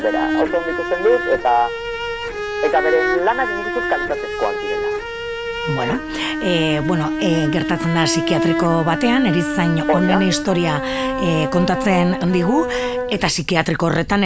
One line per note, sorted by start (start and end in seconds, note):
0.00 0.45 D#4
0.48 1.38 F4
1.38 2.29 A#4
2.30 2.73 G#4
2.73 3.18 F#4
3.18 4.09 F4
4.10 4.99 G#4
4.99 5.90 A#4
5.95 7.74 D#4
7.74 8.65 E4
8.65 10.45 D4
10.45 12.27 C4
12.29 13.19 B3